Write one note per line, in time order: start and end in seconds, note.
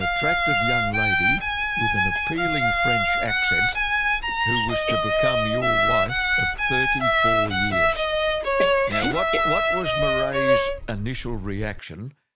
0.00 0.92 F5
0.92 1.39 G5
1.40 2.34 G#5
2.37 3.27 F5
3.27 3.74 F#5
3.74 4.21 G#5
4.22 4.69 A#5
4.69 5.61 D#5
5.61 6.08 E5
6.08 6.55 F#5
6.58 7.00 G#5
7.00 7.47 E5
7.50 7.71 F#5
7.71 7.95 E5
7.96 8.42 D#5
8.44 8.91 C#5
8.91 9.01 E5
9.01 9.12 F#5
9.14 9.83 E5
9.83 10.30 D#5
10.32 10.79 C#5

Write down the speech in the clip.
attractive young lady with an appealing French accent who was to become your wife of 34 years. Now, what, what was Mireille's initial reaction